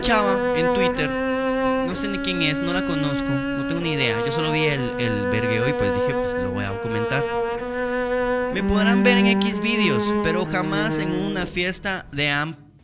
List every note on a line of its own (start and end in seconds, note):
0.00 0.94 B3
0.94 1.90 C4
1.94 3.81 C#4
3.81 4.76 A#3
4.76 6.65 B3
6.65 7.59 A#3
7.59 8.54 B3
8.59 9.51 G3
9.51 10.44 G#3
10.44 11.39 D#3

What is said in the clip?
chava en Twitter, no sé ni quién es, no la conozco, no tengo ni idea. Yo solo vi el, el vergueo y pues dije, pues lo voy a comentar. Me podrán ver en X vídeos, pero jamás en una fiesta de AMP